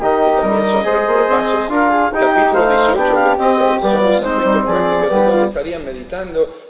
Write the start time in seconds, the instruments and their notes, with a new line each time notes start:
0.00 bassoon D#3, trombone D#4, flute G4, clarinet D#5
0.41 bassoon G3, flute A#4
0.83 bassoon G#3, trombone G#4, flute C5
1.06 bassoon A#3
1.27 bassoon C4
1.68 bassoon D4, trombone F4, flute A#4, clarinet F5
1.89 flute G#4
2.12 bassoon D#4, trombone D#4, flute G4, clarinet G5
2.53 bassoon A3, flute C5, clarinet F5
2.95 bassoon B3, trombone D4, flute G4, clarinet G5
3.14 clarinet F5
3.37 bassoon C4, trombone C4, clarinet D#5
3.81 bassoon G3, trombone B3, clarinet D5
4.01 flute F4
4.21 bassoon G#3, trombone C4, flute D#4, clarinet C5
4.44 bassoon G3
4.65 bassoon F3, flute G#4, clarinet D5
5.07 bassoon G3, trombone B3, flute G4
5.30 flute F4